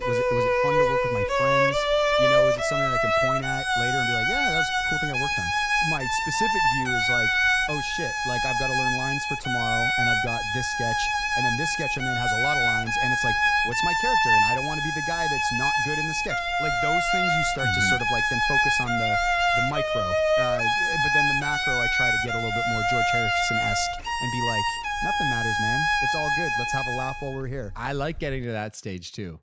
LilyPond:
\new Staff \with { instrumentName = "violin" } { \time 4/4 \tempo 4 = 70 b'4. cis''8 d''4 e''4 | fis''2 gis''4 a''4 | fis''4 gis''2 fis''4 | gis''2 fis''4 gis''4 |
a''4 gis''2 f''4~ | f''8 fis''8 gis''4 f''4 dis''4 | gis''4 fis''4 f''2 | ais''4 gis''2. | }